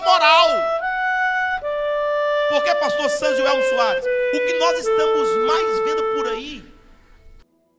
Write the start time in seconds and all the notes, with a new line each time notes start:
0.00 E5
0.80 F#5
1.61 D5
3.20 C5
4.02 B4
4.82 A4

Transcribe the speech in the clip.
moral. Porque, pastor Sanzio Elmo Soares, o que nós estamos mais vendo por aí